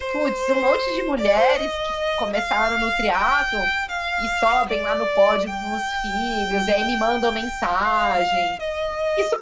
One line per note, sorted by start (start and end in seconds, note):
0.00 1.15 C5
1.18 1.36 D5
1.36 1.55 C5
1.55 2.33 D#5
2.33 3.11 F5
3.14 3.88 G5
3.88 4.66 F5
4.69 5.46 D5
5.46 7.80 G5
7.84 8.59 F5
8.59 9.36 D#5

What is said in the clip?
putz, um monte de mulheres que começaram no triatlo e sobem lá no pódio com os filhos, e aí me mandam mensagem. Isso